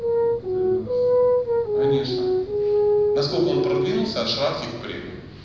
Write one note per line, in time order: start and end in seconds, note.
0.00 0.41 A#4
0.43 0.84 F#4
0.86 1.46 B4
1.46 1.64 A#4
1.64 2.05 G#4
2.06 2.46 F#4
2.46 3.28 G#4
3.29 4.11 F#4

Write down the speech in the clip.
Конечно. Насколько он продвинулся от шрадхи к преданию.